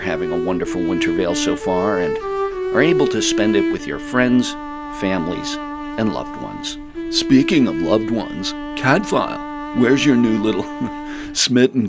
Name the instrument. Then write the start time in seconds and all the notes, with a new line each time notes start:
viola
0.01 F#4
0.64 E4
1.27 D4
1.60 A4
2.20 G4
2.52 F#4
3.16 E4
3.78 D4
6.94 E4
8.21 D4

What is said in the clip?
having a wonderful Winter Veil so far and are able to spend it with your friends, families, and loved ones. Speaking of loved ones, Cadfael, where's your new little smitten